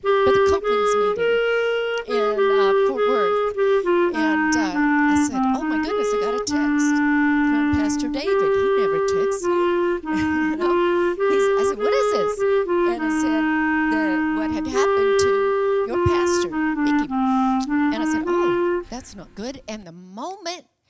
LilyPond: \new Staff \with { instrumentName = "clarinet" } { \time 4/4 \tempo 4 = 102 g'4 gis'4 ais'4. gis'8 | g'4 gis'4 g'8 f'8 dis'4 | d'4 c'8 dis'8 gis'4 d'4~ | d'2 g'2 |
f'4 dis'4 f'4 g'4 | gis'4 g'8 f'8 dis'2~ | dis'4 g'2 f'4 | dis'8 d'8 c'4 d'8 dis'8 f'4 | }